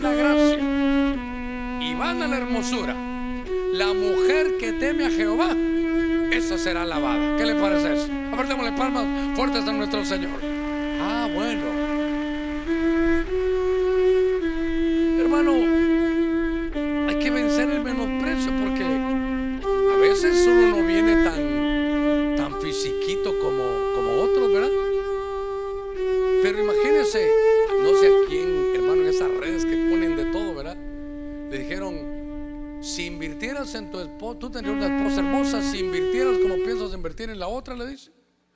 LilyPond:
\new Staff \with { instrumentName = "viola" } { \time 4/4 \tempo 4 = 52 d'8 cis'8 b2 fis'4 | e'2 d'4 cis'4~ | cis'4 d'2 e'8 fis'8~ | fis'8 e'2 d'4 c'8~ |
c'4 g'8 f'8 e'8 d'4 g'8~ | g'2~ g'8 fis'8 gis'8 a'8 | g'8 fis'4 e'4 d'4.~ | d'2 cis'4 fis'4 | }